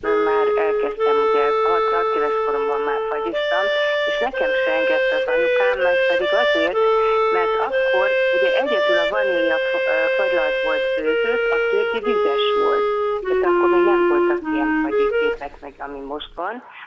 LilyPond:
\new Staff \with { instrumentName = "clarinet" } { \time 4/4 \tempo 4 = 125 gis'2 a'2~ | a'2. d''4~ | d''4 c''2 b'4 | c''4 d''4 a'2 |
c''2 d''4 c''4~ | c''2. ais'4~ | ais'4 gis'2~ gis'8 fis'8 | f'2 dis'4 gis'8 ais'8 | }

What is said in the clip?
már elkezdtem, ugye 6, 6 éves koromban már fagyiztam, és nekem se engedte az anyukám, meg pedig azért, mert akkor ugye egyedül a vanília fagylalt volt főzött, a többi vizes volt tehát akkor még nem voltak ilyen gépek, meg ami most van,